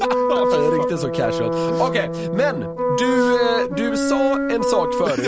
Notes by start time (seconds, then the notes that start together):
0.00 B3
0.91 E3
2.75 B3
3.69 C#4
4.57 B3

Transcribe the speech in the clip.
Ja. Riktigt så casual. Okej, men du, eh, du sa en sak Det förut.